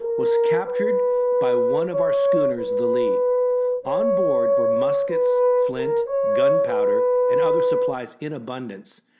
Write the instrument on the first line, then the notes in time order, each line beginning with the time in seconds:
horn
0.00 A#4
0.64 B4
1.91 C#5
2.56 B4
3.84 C#5
5.08 B4
5.75 A#4
6.06 C#5
6.67 B4